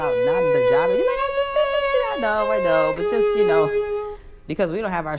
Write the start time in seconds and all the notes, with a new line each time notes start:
0.00 B4
1.17 C#5
2.37 C5
2.97 G#4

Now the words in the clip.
out not the job. You're like, I just did this shit. I know, I know. But just, you know, because we don't have our